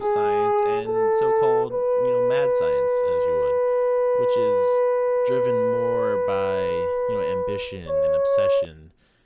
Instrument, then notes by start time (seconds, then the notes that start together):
horn
0.00 G#4
0.85 A4
1.70 B4
7.86 C#5